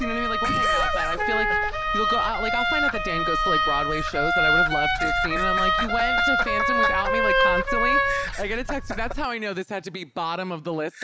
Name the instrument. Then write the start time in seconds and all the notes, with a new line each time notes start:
oboe
0.00 D#5
1.17 G#4
1.72 D#5
2.33 F5
2.93 D#5
4.13 F5
4.70 F#5
4.98 F5
5.29 D#5
5.88 F5
6.45 C#5
7.05 C5
7.66 C#5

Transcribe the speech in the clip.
You know what I mean? Like we'll hang out, but I feel like you'll go out. Like I'll find out that Dan goes to like Broadway shows that I would have loved to have seen, and I'm like, you went to Phantom without me, like constantly. I get a text. That's how I know this had to be bottom of the list.